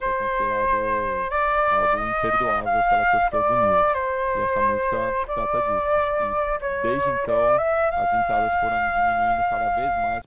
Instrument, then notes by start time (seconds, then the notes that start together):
flute
0.00 C5
1.30 D5
1.96 D#5
2.65 F5
3.31 D5
3.94 C5
5.27 D5
6.60 C#5
7.27 D5
7.58 E5
7.90 F5